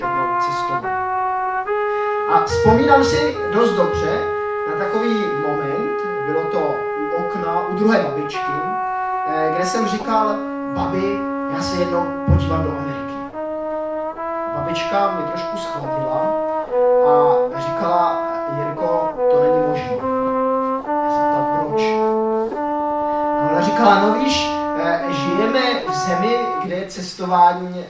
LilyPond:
\new Staff \with { instrumentName = "trombone" } { \time 4/4 \tempo 4 = 72 f'4 fis'4 gis'4 ais'4 | gis'1~ | gis'2 fis'2 | cis'1 |
dis'4 e'2 dis'4 | b4 e'4. dis'8 b4 | c'4 d'4 a4 d'4~ | d'2 cis'4 fis'4 | }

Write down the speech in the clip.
jednou cestoval. A vzpomínám si dost dobře na takový moment, bylo to u okna, u druhé babičky, eh, kde jsem říkal, babi, já se jednou podívám do Ameriky. A babička mě trošku schladila a říkala, Jirko, to není možné. Já se ptal, proč. A ona říkala, no víš, eh, žijeme v zemi, kde je cestování